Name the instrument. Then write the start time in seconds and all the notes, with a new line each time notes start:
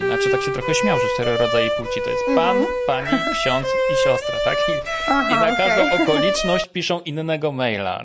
violin
0.00 G4
0.60 B4
1.21 D5
1.84 B4
3.04 E5
3.62 C5
4.21 D5
4.85 E5
5.46 F5
6.06 D5
6.35 D#5